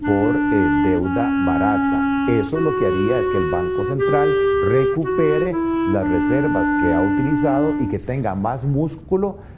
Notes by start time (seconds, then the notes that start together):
0.00 D4
1.00 C#4
2.52 F#4
3.96 G4
5.02 F#4
5.49 E4
5.98 D4